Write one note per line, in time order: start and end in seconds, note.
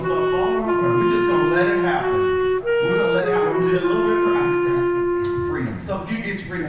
0.00 0.61 F#4
0.64 1.98 F4
1.98 2.60 F#4
2.62 3.23 A#4
3.23 3.50 G#4
3.50 3.81 F#4
3.81 5.64 F4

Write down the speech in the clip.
start falling off her. We're just to let it happen. We're to let it happen. I'm to do a little bit of, I did that freedom. So you get your freedom